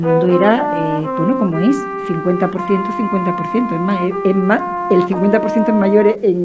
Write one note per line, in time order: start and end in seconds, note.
0.03 0.28 B3
0.30 0.53 C4
0.53 1.03 D4
1.03 1.52 C4
1.52 2.54 G4
2.57 4.10 F4
4.10 4.58 G4
4.58 5.09 F4
5.14 6.15 D#4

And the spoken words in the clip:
mundo era, bueno, como es, 50%, 50%. Es más, es, más el 50% es mayor en